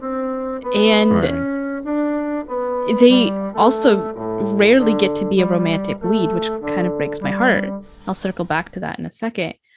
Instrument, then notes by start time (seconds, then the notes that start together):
bassoon
0.00 C4
0.62 B3
1.21 C#4
1.84 D4
2.47 B3
3.08 G3
3.53 A3
4.15 A2
4.78 D3
5.35 G3
6.01 A3
6.60 D3
7.20 G3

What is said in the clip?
And right they also rarely get to be a romantic lead, which kind of breaks my heart. I'll circle back to that in a second.